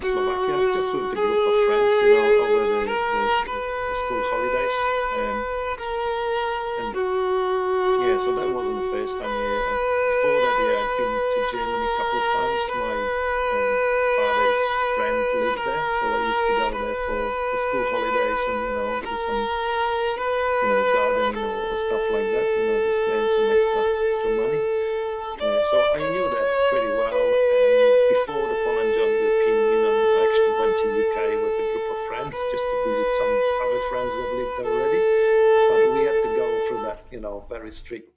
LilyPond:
\new Staff \with { instrumentName = "violin" } { \time 4/4 \tempo 4 = 52 fis'4 gis'4. ais'8 b'4~ | b'4 ais'4 fis'2 | b'2 ais'4 b'4~ | b'4. ais'4 b'4.~ |
b'8 ais'4 b'4 a'4.~ | a'2 d''8 cis''4 b'8~ | b'8 a'2.~ a'8 | b'2 a'2 | }